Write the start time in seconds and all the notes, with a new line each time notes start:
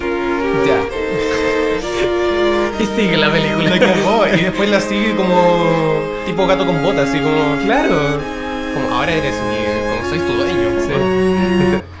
0.00 A#3 C#4 F4 A#4
0.42 G4
0.89 D#4 A4 C5
1.81 F4 A#4 D5
2.30 G#3
2.72 G3 D#4 D#5
4.52 G#3 G#4 C5
6.35 C#4 F5
7.72 F#5
8.16 C4 D#4 G#5
9.09 G#3 C5
10.00 C#4 F4 C#5
10.91 F#3 F#4 A#5
11.37 F4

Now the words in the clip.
Ya. y sigue la película. La cagó. Y después la sigue como... Tipo gato con botas, así como... Claro. Como ahora eres mi... Como sois tu dueño. Sí. Este,